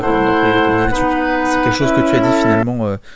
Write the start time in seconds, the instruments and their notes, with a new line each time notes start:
0.00 bassoon A3, clarinet E4, oboe C5, flute F#5
0.89 bassoon B3, clarinet D#4, oboe B4
1.78 bassoon C#4, clarinet E4, flute E5
2.22 oboe A4